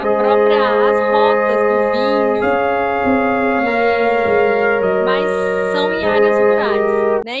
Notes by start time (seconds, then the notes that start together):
0.00 G#3 G#4 C5 D#5
2.40 C#4 C#5 F5
3.04 C4
3.63 A#3 A#4
4.25 G#3
4.80 F#3 D#5
6.01 G#3 G#4 C5
6.63 G4 A#4